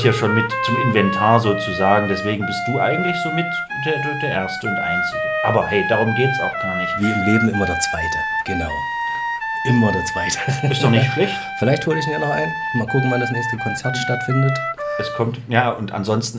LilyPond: \new Staff \with { instrumentName = "trumpet" } { \time 4/4 \tempo 4 = 126 gis'8 ais'8 c''4 cis''4 dis''4~ | dis''4 f''2~ f''8. gis''16~ | gis''4~ gis''16 fis''8 f''4 dis''4 gis''16~ | gis''8. g''4 e''4 f''4 g''16~ |
g''8. a''4 g''8 ais''4. a''16~ | a''4.~ a''16 g''2~ g''16~ | g''4 a''2 g''4 | a''8 g''8 fis''4 e''4 d''4 | }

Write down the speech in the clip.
hier schon mit zum Inventar sozusagen. Deswegen bist du eigentlich so mit der, der Erste und Einzige. Aber hey, darum geht es auch gar nicht. Wie im Leben immer der Zweite. Genau. Immer der Zweite. Ist doch nicht schlecht. Vielleicht hole ich ihn ja noch ein. Mal gucken, wann das nächste Konzert stattfindet. Es kommt, ja, und ansonsten